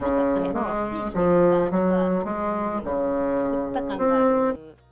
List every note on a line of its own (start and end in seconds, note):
0.00 0.54 C#3
0.54 1.10 G#3
1.14 1.70 F3
1.70 2.24 F#3
2.24 2.80 G#3
2.84 3.97 C#3
3.97 4.54 C4